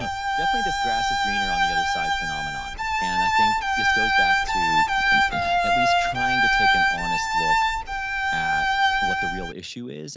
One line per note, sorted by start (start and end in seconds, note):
0.00 2.75 G5
2.78 3.61 A5
3.61 4.45 G5
4.47 4.87 A5
4.87 5.30 G5
5.31 6.14 F5
6.14 6.97 G5
6.97 7.82 A5
7.86 9.52 G5